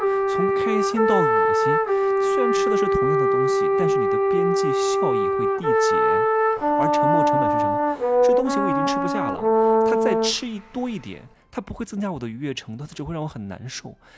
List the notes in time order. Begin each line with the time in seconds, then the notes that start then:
0.00 G4
0.95 A4
1.87 G4
5.62 A4
6.60 D4
7.98 B3
8.43 C#4
9.40 A3